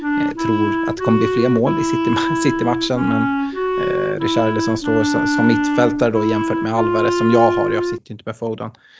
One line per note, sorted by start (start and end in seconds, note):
0.00 0.32 D4
0.34 0.96 E4
0.96 1.60 F#4
1.63 2.91 E4
2.91 3.52 C#4
3.52 4.16 F#4
4.16 4.80 E4
4.80 6.08 D4
6.11 6.73 E4
6.73 7.98 F4